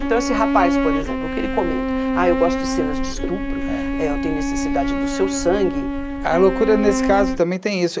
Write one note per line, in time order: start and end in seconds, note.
0.00 1.04 C#4
1.05 3.16 C4
3.17 6.29 C#4
6.29 7.34 C4